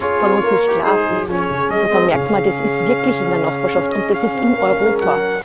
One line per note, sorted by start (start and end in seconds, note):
0.00 0.19 C#4
0.00 0.63 F4
0.00 0.41 G#4
0.00 0.84 C#5
0.19 0.41 C4
0.42 0.84 A#3
0.42 0.82 A#4
0.67 0.85 G4
0.82 1.06 G#3
0.82 1.25 D#4
0.82 1.27 G#4
0.82 1.26 C5
1.09 1.27 F#3
1.25 1.48 F3
1.25 1.89 C#4
1.25 4.55 G#4
1.31 1.70 C#5
1.49 1.69 C#3
1.69 2.12 G#3
1.69 2.10 D#5
1.89 2.10 C4
2.10 3.73 C#3
2.10 5.40 C#4
2.10 3.91 F5
3.75 4.34 C#4
3.91 4.12 D#5
4.13 4.98 F5
4.34 4.55 C4
4.55 4.76 A#3
4.55 5.42 A#4
4.81 5.01 G#3
5.00 5.42 F#3
5.00 5.42 F#5